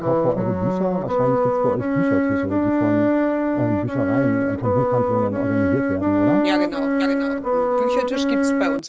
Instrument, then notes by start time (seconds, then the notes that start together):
bassoon
0.00 E3
0.35 F#3
1.07 B3
1.77 C#4
2.48 D4
3.86 C#4
4.62 B3
5.30 C#4
5.99 D4
6.70 C#4
7.43 B3
8.10 C#4